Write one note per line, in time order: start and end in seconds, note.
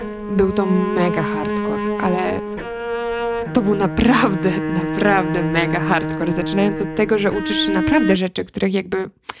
0.00 2.57 G#3
2.60 3.46 A#3
3.46 7.31 D#3
7.32 8.16 D#4